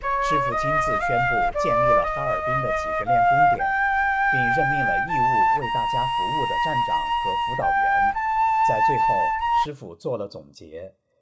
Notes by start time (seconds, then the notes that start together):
0.02 C#5
0.51 D#5
1.00 F5
1.54 D5
2.03 D#5
3.05 F5
3.58 G5
5.08 A5
5.60 A#5
7.61 G5
8.14 A5
9.39 A#5